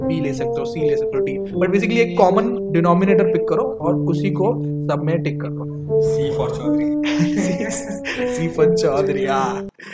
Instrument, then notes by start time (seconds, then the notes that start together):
tuba
0.00 C4
0.38 A#3
0.76 A3
1.12 G3
1.53 F3
2.27 G3
3.06 A3
3.80 D3
5.88 A3
6.62 D4
7.39 C#4
8.16 B3
8.57 A3
8.93 G3